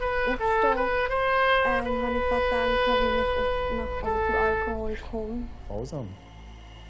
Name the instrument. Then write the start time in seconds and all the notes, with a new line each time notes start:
oboe
0.00 B4
0.39 A4
0.75 B4
1.09 C5
1.84 B4
4.04 A4